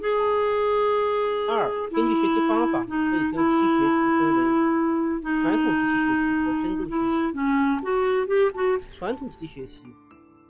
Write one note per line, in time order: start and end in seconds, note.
0.00 1.89 G#4
1.90 2.85 E4
2.87 3.33 D#4
3.33 5.21 E4
5.21 6.87 D#4
6.88 7.33 E4
7.33 7.80 C#4
7.82 8.27 F#4
8.27 8.50 G4
8.54 8.77 F#4